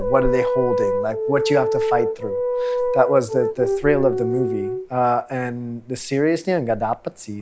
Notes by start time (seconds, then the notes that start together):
0.00 B4
1.10 A4
2.19 B4
3.28 A4
3.57 G4
3.80 F#4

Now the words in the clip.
What are they holding? Like what do you have to fight through. That was the, the thrill of the movie. Uh, and the dapet sih.